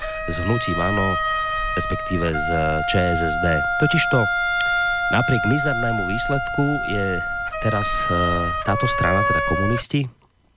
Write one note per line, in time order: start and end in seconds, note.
0.00 2.31 D#5
2.32 7.51 F5
7.51 8.64 D#5
8.64 9.80 C#5